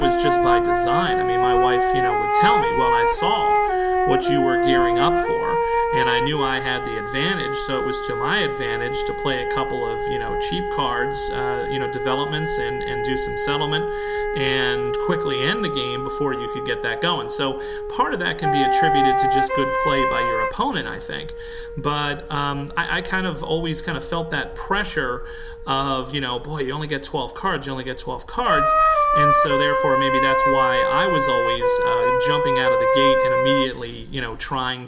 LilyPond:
\new Staff \with { instrumentName = "flute" } { \time 4/4 \tempo 4 = 57 f'4 fis'4 gis'8 ais'8 gis'8 fis'8 | f'4 ais'4 gis'2~ | gis'1~ | gis'1~ |
gis'4. g'4 c''4 ais'8~ | ais'1~ | ais'2. dis''8 d''8 | c''2 b'4 c''4 | }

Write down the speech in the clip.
was just by design. I mean, my wife, you know, would tell me, well, I saw what you were gearing up for. And I knew I had the advantage, so it was to my advantage to play a couple of you know cheap cards, uh, you know developments, and and do some settlement, and quickly end the game before you could get that going. So part of that can be attributed to just good play by your opponent, I think. But um, I, I kind of always kind of felt that pressure of you know boy you only get 12 cards you only get 12 cards. And so therefore maybe that's why i was always uh, jumping out of the gate and immediately you know trying